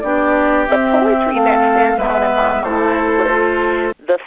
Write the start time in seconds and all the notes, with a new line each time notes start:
0.00 B3 D4 G4 D5
0.67 C4 E5
1.33 A3 A4 F5
1.97 G#3 B3 B4 E5
2.63 A3 E4 A4 C5
3.28 F4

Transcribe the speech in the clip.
The poetry that stands out in my mind was the